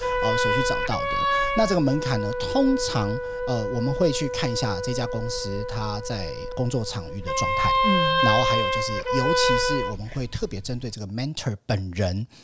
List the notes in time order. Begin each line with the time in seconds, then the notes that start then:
0.00 B4
0.90 C#5
1.77 B4
7.26 C5
9.05 B4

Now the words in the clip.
呃所去找到的。那这个门槛呢，通常呃我们会去看一下这家公司它在工作场域的状态，嗯，然后还有就是，尤其是我们会特别针对这个 mentor 本人